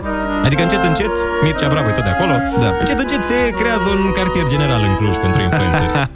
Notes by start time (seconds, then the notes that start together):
0.00 G3 D#4 A#4 D#5
0.26 D4
0.51 A3 C4 C5 F5
0.99 A#3 F4 A#4 C#5
1.51 C4 D#4 D#5
1.75 G#4
2.00 C#4 F5
2.50 A#3 A#4 F#5
2.75 D#4
3.01 G#3 F4 B4 G#5
3.50 F#3 F#4 A#4 A#5
4.01 B3 D#5
4.51 E4 E5 G#5
4.75 D#5
5.00 A3 C#5 F#5
5.50 B3 D#4 B4
5.77 A4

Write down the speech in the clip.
Adică încet, încet, Mircea Bravo e tot de acolo, da. încet, încet se creează un cartier general în Cluj pentru influenceri.